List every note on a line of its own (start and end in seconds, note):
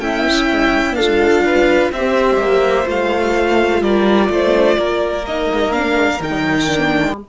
0.00 0.93 C#4
0.00 0.97 E4
0.00 0.96 E5
0.00 0.95 G5
0.93 1.89 D4
0.93 1.95 F4
0.93 1.44 A4
0.93 1.90 F5
1.44 1.92 B4
1.91 2.37 C4
1.91 2.84 G4
1.91 3.81 C5
1.91 2.87 E5
2.37 2.85 A#3
2.84 3.81 A3
2.84 5.22 F4
2.84 3.82 F5
3.81 4.29 G3
3.81 4.29 A#4
3.81 5.25 D5
4.29 4.77 A3
4.29 4.78 C5
4.78 6.19 A#3
4.78 7.14 A#4
5.26 5.71 D#4
5.26 5.72 D#5
5.71 6.18 D4
5.71 6.20 F5
6.19 7.14 D#3
6.19 6.66 D#4
6.19 7.14 G5
6.66 7.14 D4